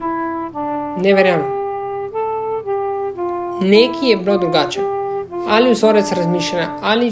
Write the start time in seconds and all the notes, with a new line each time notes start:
0.00 E4
0.51 D4
1.06 G4
2.11 A4
2.62 G4
3.13 F4
3.69 E4
4.23 F4
4.72 G4
5.26 F4
5.78 D4